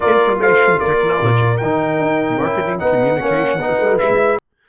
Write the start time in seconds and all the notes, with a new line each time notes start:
0.00 A#3 F4 A#4 D5
0.39 A3 C5 F5
0.79 A#3 A#4 D5
1.20 A#2
1.57 D#3 D#4 G5
1.98 D#4
2.40 C#4 E4
2.79 B3 D#4 B4 F#5
3.19 A#3 C#4 C#5
3.57 B3 D#4 B4
3.79 A3
3.98 G#3 E4 E5